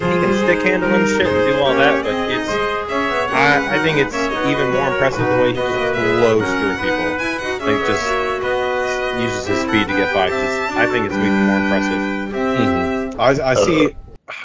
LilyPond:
<<
  \new Staff \with { instrumentName = "violin" } { \time 4/4 \tempo 4 = 146 c''2 ais'4 c''4 | cis''4 dis''2 e''4 | fis''2 e''8 dis''4 cis''8~ | cis''8 b'4 dis''4 e''4 fis''8~ |
fis''4. gis''8 fis''8 e''4.~ | e''8 dis''2~ dis''8 e''8 fis''8 | g''4 a''2 g''4~ | g''2 e''2 | }
  \new Staff \with { instrumentName = "trumpet" } { \time 4/4 gis'2 ais'4 gis'4 | g'4 gis'4 c''4 cis''4~ | cis''8 b'8 ais'8 b'8 cis''4 b'4 | ais'8 fis'4 b'2 ais'8~ |
ais'8 b'2 cis''4.~ | cis''8 b'2~ b'8 g'8 a'8 | b'4 e''4 d''8 a'8 b'4~ | b'2 g'2 | }
  \new Staff \with { instrumentName = "clarinet" } { \time 4/4 f'4 dis'2. | cis'4 c'8 dis'8 gis'2 | cis'4 dis'4 cis'8 dis'16 e'16 fis'4~ | fis'8 dis'4 fis'4 gis'4 cis'8~ |
cis'8 dis'4 e'8 fis'8 gis'4 fis'8~ | fis'2. e'4 | d'8 g'4. fis'4 d'4~ | d'2 c'2 | }
  \new Staff \with { instrumentName = "double bass" } { \time 4/4 f8 g8 gis4 g4 gis4 | ais4 c'4 gis4 cis'8 b8 | ais8 gis8 fis8 gis8 ais8 b4 fis8~ | fis8 b,4 b8 ais8 gis4 fis8~ |
fis8 b4 e'8 dis'8 cis'8 b8 ais8~ | ais8 b2~ b8 c'4 | b4 c'4 d'4 g4~ | g2 c'2 | }
>>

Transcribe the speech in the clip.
he can stick handle and shit and do all that, but it's I I think it's even more impressive the way he just blows through people. Like just uses his speed to get by because it's I think it's even more impressive. hmm I, I see.